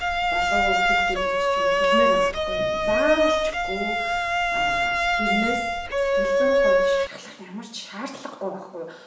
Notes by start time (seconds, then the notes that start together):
0.00 F5
1.15 C#5
2.34 D#5
3.52 F5
5.91 C#5